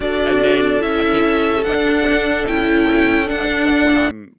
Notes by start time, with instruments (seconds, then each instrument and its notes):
0.00 cello D4, viola F#4, violin A4 D5
0.80 cello C#4, viola E4, violin E5
1.63 viola D4, cello D4, violin F#5
2.47 cello C#4, viola E4, violin G5
3.26 viola D4, cello D4, violin F#5